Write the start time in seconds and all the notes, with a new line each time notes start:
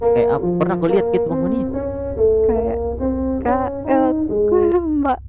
0.01 A#3
0.41 F3
0.89 A#3
1.29 C4
1.73 C#4
2.16 A3
2.54 A#3
2.99 C4
3.44 C#4
3.84 D#4
4.29 G#3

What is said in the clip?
kayak apa pernah kau lihat gitu penghuninya kayak kak eh, mbak